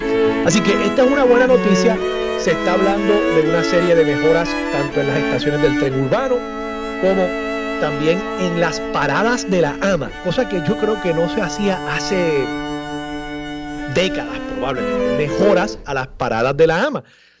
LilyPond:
<<
  \new Staff \with { instrumentName = "violin" } { \time 4/4 \tempo 4 = 122 a'4 e''4 cis''8 b'8 cis''4 | dis''4 e''4 cis''4 e''4 | fis''4 gis''8 a''8 g''4 fis''4 | e''1~ |
e''1~ | e''8 fis''2.~ fis''8~ | fis''1~ | fis''2 e''8 d''8 c''4 | }
  \new Staff \with { instrumentName = "violin" } { \time 4/4 e'2. a'4 | b'2 a'2~ | a'4 b'4 a'2~ | a'1~ |
a'1~ | a'1~ | a'1~ | a'2 b'4 a'4 | }
  \new Staff \with { instrumentName = "viola" } { \time 4/4 cis'4 b4 cis'4 fis'4~ | fis'4 e'2. | d'2 cis'4 d'4 | cis'1~ |
cis'1~ | cis'8 d'2.~ d'8~ | d'1~ | d'2 b4 e'4 | }
  \new Staff \with { instrumentName = "cello" } { \time 4/4 a4 gis4 a8 gis8 fis4 | a4 gis4 a8 b8 cis'4 | d'4 e'4 a4 d'4 | a1~ |
a1~ | a8 d'2~ d'8. d8.~ | d1 | d'4 c'4 gis4 a4 | }
>>